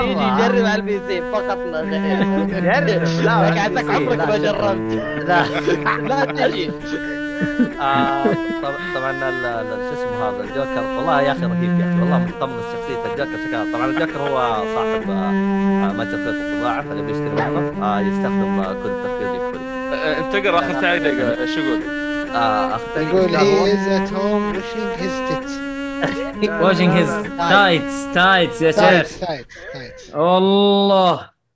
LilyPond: \new Staff \with { instrumentName = "cello" } { \time 4/4 \tempo 4 = 66 g4 b4 g8. f16 e4 | d4 a,8 d2 d'8~ | d'8 e'4 f'4 b4 c'8~ | c'8 f4 ais4 dis'4 ais8 |
a8 g4 d'4 d4 g8~ | g8 b4 c'4 d'4 dis'8 | d'8 c'8 ais8 gis8 g8 gis8 ais8 c'8 | cis'4 gis4 cis'4 ais4 | }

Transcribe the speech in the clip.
يجي يجرب على ال PC فقط لا غير. جرب لا ال PC. عمرك لا، ما. جربت. لا. لا تجي. آه، طب- طبعا ال- ال- شو اسمه هذا الجوكر. والله يا أخي رهيب يا أخي والله متقمص شخصية الجوكر شكلها. طبعا الجوكر هو صاحب آه، آه، متجر خيط الطباعه فاللي يبي يشتري منه آه، يستخدم كود التخفيض آه، انت اقرا اخر تعليق إيش يقول؟ آه، اخ تعليق يقول؟ he is at home tits. لا، لا، washing his. tights tights يا شيخ. تايتس والله.